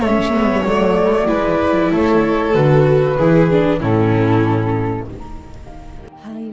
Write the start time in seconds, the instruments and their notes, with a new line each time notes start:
0.00 double bass A3, viola C#4, violin C#5, flute E5
0.30 double bass G#3, viola B3
0.65 double bass F#3, viola A3, flute D5
1.26 double bass G#3, viola E4, violin B4
1.91 double bass A3, violin A4, flute C#5
2.53 double bass D3, viola F#4, flute B4
3.17 double bass E3, viola E4, violin G#4
3.50 viola D4
3.79 double bass A2, viola C#4, violin E4, flute A4